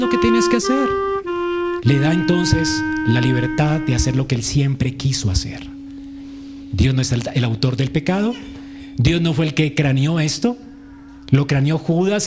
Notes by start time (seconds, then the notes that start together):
0.01 F4
0.61 G4
1.23 F4
1.83 D#4
4.26 C#4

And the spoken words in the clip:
lo que tienes que hacer. Le da entonces la libertad de hacer lo que él siempre quiso hacer. Dios no es el, autor del pecado. Dios no fue el que craneó esto. Lo craneó Judas,